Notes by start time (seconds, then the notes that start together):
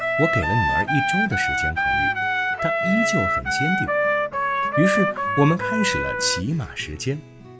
0.00 E5
0.42 A5
0.86 G5
1.30 F#5
1.75 G5
2.15 F#5
2.58 E5
3.44 F#5
3.86 D5
4.32 C#5
4.72 D5
5.16 C#5
5.59 B4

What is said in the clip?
我给了女儿一周的时间考虑，她依旧很坚定。于是，我们开始了骑马时间。